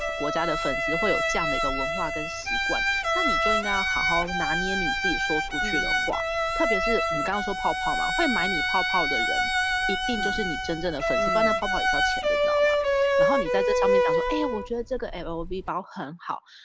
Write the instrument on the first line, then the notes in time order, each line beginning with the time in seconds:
violin
0.00 E5
2.44 G5
3.03 E5
3.63 F#5
4.27 G5
5.50 F#5
6.12 E5
7.32 F#5
11.00 E5
11.61 F#5
12.23 D5
12.83 C#5
13.44 B4